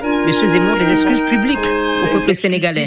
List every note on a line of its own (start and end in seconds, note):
0.00 0.77 D4
0.00 0.78 F4
0.00 1.52 A#4
0.00 0.78 G#5
0.78 1.54 D#4
0.78 2.29 D#4
0.78 1.53 G5
1.53 2.29 G#3
1.53 2.29 C5
1.53 2.29 G#5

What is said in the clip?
M. Zemmour des excuses publiques au peuple sénégalais.